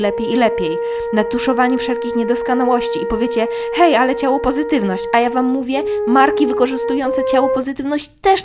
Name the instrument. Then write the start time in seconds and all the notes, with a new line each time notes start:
horn
0.00 A#4
5.72 G#4
6.69 A#4
7.03 C5